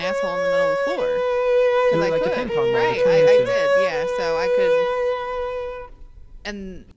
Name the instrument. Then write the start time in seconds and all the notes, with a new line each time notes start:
violin
0.00 C#5
0.97 B4
2.48 A#4
2.96 B4
3.45 C#5
3.91 B4